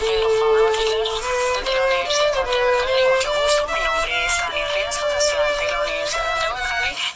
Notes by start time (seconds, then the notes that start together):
0.00 A4
1.21 B4
1.64 C5
2.05 D5
2.34 C5
2.44 B4
2.85 C5
3.24 D5
3.68 E5
4.09 F5
4.51 D5
6.11 E5
6.56 F#5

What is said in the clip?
Pedro Pablo Aguilar desde la Universidad de Santiago de Cali. Mucho gusto, mi nombre es Tania Riascos, estudiante de la Universidad de Santiago de Cali,